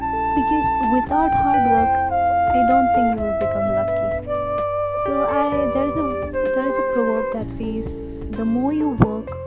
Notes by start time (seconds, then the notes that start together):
0.00 A5
1.08 G5
2.10 F5
3.16 E5
4.26 D5
6.33 C5